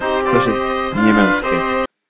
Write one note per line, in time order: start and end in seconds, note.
0.00 0.94 C4
0.00 0.23 D#4
0.00 0.47 G4
0.00 0.23 C5
0.24 0.45 F4
0.24 0.48 D5
0.45 0.93 G4
0.45 1.18 C5
0.45 0.95 D#5
0.94 1.41 D4
0.94 1.41 F4
0.94 1.42 F5
1.19 1.43 B4
1.41 1.86 C4
1.41 1.86 G4
1.41 1.86 C5
1.41 1.86 D#5